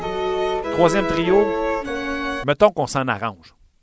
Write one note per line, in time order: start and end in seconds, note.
0.00 0.62 F#3
0.00 0.61 F#4
0.00 0.62 A4
0.00 0.61 D#5
0.62 1.23 G#3
0.62 1.80 E4
0.62 1.22 B4
0.62 1.24 E5
1.22 1.85 A3
1.22 1.83 A4
1.22 1.84 C#5
1.80 2.44 A#3
1.80 2.41 C#4
1.80 2.44 C#5
1.80 2.44 F#5